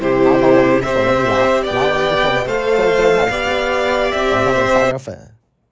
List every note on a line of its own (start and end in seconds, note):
0.00 0.82 C3
0.00 0.83 E4
0.00 0.83 G4
0.00 0.81 C5
0.81 1.65 C4
0.81 2.48 G4
0.81 1.62 C5
0.81 1.63 E5
1.62 2.45 B3
1.62 2.44 D5
1.62 2.47 G5
2.45 3.28 A3
2.45 3.30 A4
2.45 3.28 C5
2.45 4.11 F5
3.29 4.11 B3
3.29 4.91 G4
3.29 4.51 D5
4.11 4.91 C4
4.11 4.91 E5
4.51 4.91 C5